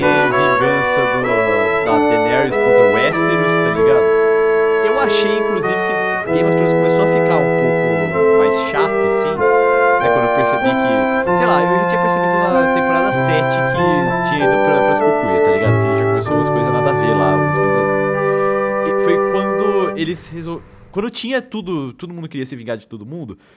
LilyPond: <<
  \new Staff \with { instrumentName = "trumpet" } { \time 4/4 \tempo 4 = 96 b'8 cis''8 d''4 e''4 fis''4 | e''4 d''4 cis''2~ | cis''4 dis''4 e''2~ | e''2. f''4 |
g''2 a''2 | g''2 a''4 g''4 | e''2 d''2~ | d''1 | }
  \new Staff \with { instrumentName = "horn" } { \time 4/4 fis'4 b'4 a'2 | b'4 gis'4 a'2~ | a'2 gis'2~ | gis'4 a'4 ais'4 c''4 |
d''4 c''2.~ | c''2. b'4 | a'4 g'4 fis'2 | b'1 | }
  \new Staff \with { instrumentName = "trombone" } { \time 4/4 d'8 e'8 fis'4 e'4 d'4 | b4 e'2.~ | e'4 fis'4 b2~ | b4 c'4 g'4 f'4~ |
f'4 e'4 f'2~ | f'4 e'4 f'8 e'8 d'4~ | d'4 cis'4 d'2~ | d'4 g'2. | }
  \new Staff \with { instrumentName = "tuba" } { \time 4/4 b2 cis'4 d'4 | gis4 e4 a2 | gis4 fis4 e2~ | e4 a4 g4 a4 |
ais4 c'4 f2 | c'4 c4 f4 g4 | a4 a,4 d2 | g1 | }
>>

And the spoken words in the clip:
Tem vingança do, da Daenerys contra Westeros, tá ligado? Eu achei, inclusive, que Game of Thrones começou a ficar um pouco mais chato, assim, né? Quando eu percebi que. Sei lá, eu já tinha percebido na temporada 7 que tinha ido pra, pras cucuia, tá ligado? Que já começou umas coisas nada a ver lá, umas coisas. Foi quando eles resolveram quando tinha tudo, todo mundo queria se vingar de todo mundo,